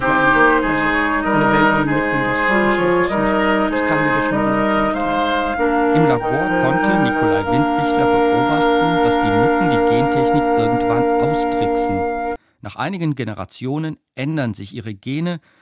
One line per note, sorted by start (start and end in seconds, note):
0.00 0.30 C4
0.00 2.48 D#4
0.00 0.61 G4
0.00 0.93 C5
0.34 0.62 A#3
0.61 1.24 G#3
0.61 1.23 G#4
0.93 1.21 C#5
1.21 1.85 G3
1.21 1.86 A#4
1.21 1.83 D#5
1.85 2.47 G#3
1.85 3.09 G#4
1.85 2.77 C5
2.47 2.77 G3
2.47 3.12 F4
2.77 3.08 F3
2.77 3.07 C#5
3.07 3.69 G3
3.07 5.56 D#4
3.07 3.70 A#4
3.07 3.69 D#5
3.69 4.30 G#3
3.69 4.32 G#4
3.69 4.32 C5
4.30 4.92 G3
4.30 4.94 A#4
4.30 4.93 D#5
4.93 5.55 G#3
4.93 5.56 C5
4.93 6.17 F5
5.56 6.19 A#3
5.56 6.18 D4
5.56 12.36 A#4
6.18 6.48 D#3
6.18 7.43 D#4
6.18 7.42 G5
6.48 6.79 F3
6.81 7.12 G3
7.12 7.43 D#3
7.43 12.36 A#3
7.43 12.36 D4
7.43 12.36 F5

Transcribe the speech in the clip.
verändern. Also eine Welt ohne Mücken, das, das wird es nicht. Das kann die Technologie auch gar nicht leisten. Im Labor konnte Nikolai Windbichler beobachten, dass die Mücken die Gentechnik irgendwann austricksen. Nach einigen Generationen ändern sich ihre Gene,